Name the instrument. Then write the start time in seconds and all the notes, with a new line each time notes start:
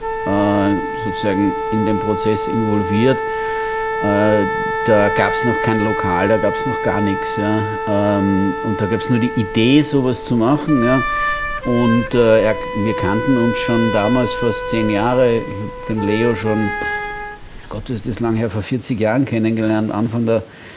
oboe
0.00 A4
10.67 D5
11.61 C5
12.11 B4
15.95 A4
16.44 G#4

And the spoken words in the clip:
äh, sozusagen in den Prozess involviert äh, da gab es noch kein Lokal, da gab es noch gar nichts. Ja. Ähm, und da gab es nur die Idee, sowas zu machen. Ja. Und äh, er, wir kannten uns schon damals, fast zehn Jahre. Ich habe den Leo schon, Gott ist das lang her, vor 40 Jahren kennengelernt, Anfang der